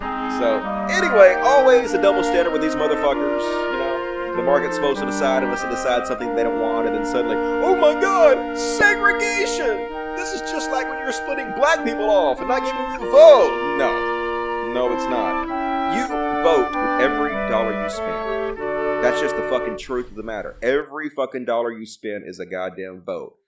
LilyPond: <<
  \new Staff \with { instrumentName = "flute" } { \time 4/4 \tempo 4 = 97 gis'4 dis''4 g''4 f''4 | dis''4 d''4 c''2 | ais'4 dis''4 f''2~ | f''1 |
g''1 | a''4 ais''2. | a''4 g''4 fis''4 g''8 fis''8 | e''2 d''2 | }
  \new Staff \with { instrumentName = "oboe" } { \time 4/4 dis'4. f'8 g'8. gis'16 ais'4~ | ais'8 a'8 ais'2 a'4 | g'2 ais'2~ | ais'1~ |
ais'1 | c''4 d''2. | c''8 d''8 e''4 d''2~ | d''4 cis''4 a'2 | }
  \new Staff \with { instrumentName = "clarinet" } { \time 4/4 c'4 ais4. c'8 d'4 | dis'4 f'2~ f'8 dis'8 | d'4 c'4 d'2~ | d'1 |
dis'1~ | dis'4 f'2. | e'2 a'4 d'4 | b'4 a'8 g'8 fis'2 | }
  \new Staff \with { instrumentName = "bassoon" } { \time 4/4 gis4 g4 dis4 ais4 | c'4 d'8 dis'8 f'4 f4 | g4 c'4 ais2~ | ais1 |
dis'2. d'4 | c'4 ais2. | c'4 cis'4 d'4 b8 a8 | g4 a4 d2 | }
>>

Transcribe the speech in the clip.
So anyway, always a double standard with these motherfuckers. You know, the market's supposed to decide unless it decides something they don't want, and then suddenly, oh my god, segregation! This is just like when you're splitting black people off and not giving them a vote. No, no, it's not. You vote with every dollar you spend. That's just the fucking truth of the matter. Every fucking dollar you spend is a goddamn vote.